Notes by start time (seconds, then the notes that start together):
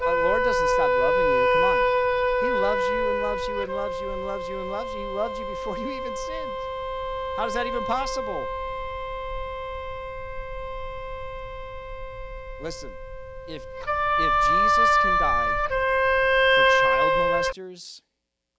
0.00 B4
3.67 C5
13.86 D5
15.70 C5